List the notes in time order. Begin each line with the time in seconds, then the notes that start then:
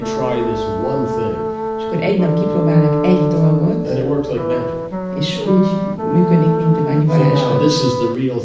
0.00 A3
2.16 D3
4.34 E3
4.90 F#3
5.44 G3
5.97 A3
7.06 B3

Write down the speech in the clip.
try this one thing, És akkor egy nap kipróbálnak egy dolgot, and it works like magic. és úgy működik, mint egy So now varázslat. this is the real